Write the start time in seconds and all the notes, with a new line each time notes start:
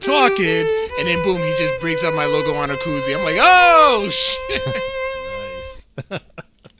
0.02 G4
0.43 A4
0.88 B4
1.34 C5
1.78 B4
2.66 C5
3.56 B4
3.98 C5